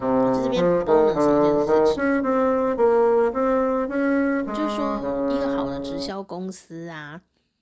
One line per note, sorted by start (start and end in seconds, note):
0.00 0.54 C3
0.55 0.83 F3
0.86 1.13 D#3
1.13 1.66 D3
1.66 1.93 D#3
1.95 2.22 C#4
2.22 2.76 C4
2.76 3.32 A#3
3.32 3.88 C4
3.88 4.43 C#4
4.46 5.00 G#3
5.00 6.10 C#3